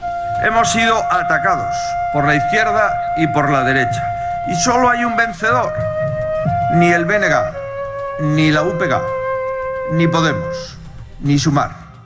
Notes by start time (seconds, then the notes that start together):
0.00 F5
5.39 D#5
6.45 F5
6.97 D#5
7.52 C#5
8.55 C5